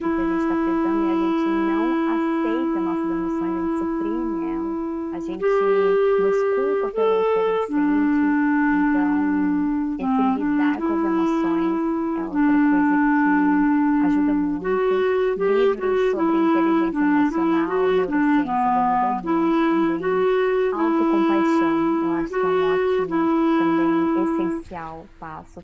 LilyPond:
\new Staff \with { instrumentName = "clarinet" } { \time 4/4 \tempo 4 = 78 e'1~ | e'2. g'4~ | g'4 a'4 d'2~ | d'4 c'8 d'8 e'2 |
d'2. fis'4 | g'8 fis'8 e'4 d'8 e'8 fis'8 d'8 | b4 e'4 fis'4 e'4~ | e'4 fis'4 e'2 | }